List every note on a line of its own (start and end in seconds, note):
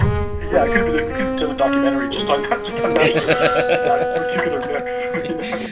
0.00 0.53 G#3
0.57 1.09 A#3
1.09 1.59 C4
1.59 2.13 C#4
2.17 2.69 G#3
2.69 3.23 A#3
3.24 5.66 B3